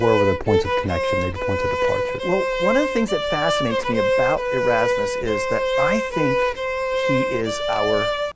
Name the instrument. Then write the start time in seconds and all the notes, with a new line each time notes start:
violin
0.00 B4
0.46 A4
0.64 B4
0.89 C5
1.34 B4
2.18 C5
3.07 D5
3.70 C5
3.83 B4
3.93 C5
4.36 B4
5.25 C5
6.10 B4
6.55 C5
7.45 D5